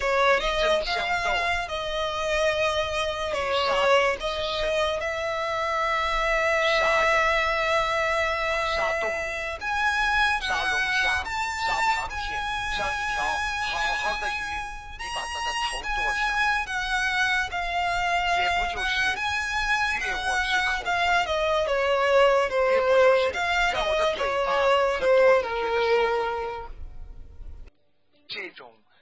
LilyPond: \new Staff \with { instrumentName = "violin" } { \time 4/4 \tempo 4 = 72 cis''8 dis''8 f''4 dis''2 | cis''4 dis''4 e''2~ | e''2.~ e''8 gis''8~ | gis''8 fis''4 a''4 gis''4.~ |
gis''2 ais''4 gis''4 | fis''4 f''4. fis''8 gis''4 | fis''4 f''8 dis''8 cis''4 c''4 | f''8 dis''8 cis''4 c''8 ais'4. | }